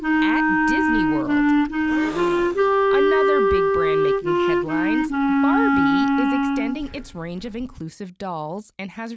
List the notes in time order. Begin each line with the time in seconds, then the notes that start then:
0.00 D#4
1.24 D4
1.69 D#4
2.14 F4
2.54 G4
4.22 F4
4.64 D#4
5.09 C#4